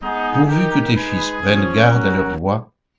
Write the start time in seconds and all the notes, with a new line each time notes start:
0.01 G#3 B3 D#4 G#4
0.46 D#3 D#4 G4 A#4
0.94 G#3 G#4 B4
1.44 F3 C#4 C#5
1.89 F#3 F#4 A#4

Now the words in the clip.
pourvu que tes fils prennent garde à leur voix